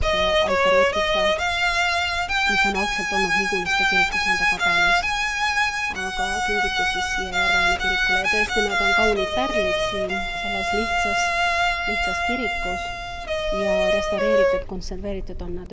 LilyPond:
\new Staff \with { instrumentName = "violin" } { \time 4/4 \tempo 4 = 131 dis''4 cis''4 dis''4 f''4~ | f''4 g''4 gis''2 | g''4 gis''4 f''4 gis''4~ | gis''4 fis''2. |
f''4 fis''4 gis''8 fis''8 f''4 | dis''2 f''2~ | f''1~ | f''4 dis''2 cis''4 | }